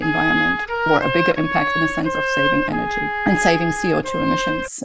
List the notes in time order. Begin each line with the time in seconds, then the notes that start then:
0.00 G#4
0.68 A#4
1.00 C5
1.35 C#5
2.04 C5
2.71 G#4
4.04 C5